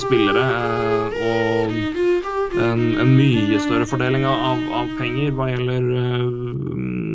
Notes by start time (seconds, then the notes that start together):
0.00 G4
0.59 G#4
1.11 A#4
1.69 D#4
1.94 F4
2.23 G4
2.51 F4
2.76 D#4
3.33 D4
3.87 D#4